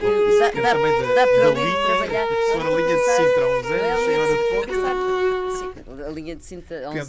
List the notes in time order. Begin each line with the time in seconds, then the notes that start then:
0.00 G#4
0.54 A#4
1.03 B4
1.55 C#5
2.09 A#4
2.59 B4
3.62 A#4
4.69 F#4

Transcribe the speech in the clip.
dá, dá- também da, dá para da ler e linha. trabalhar. Se for a linha pensar- de Sintra há uns é anos, em linha de hora de a ponta, pensar- Sim, a linha de Sintra há uns anos.